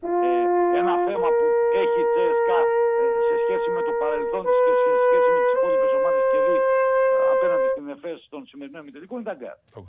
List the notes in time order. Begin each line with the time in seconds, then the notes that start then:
0.03 F4
1.14 A#4
4.44 B4
5.56 C5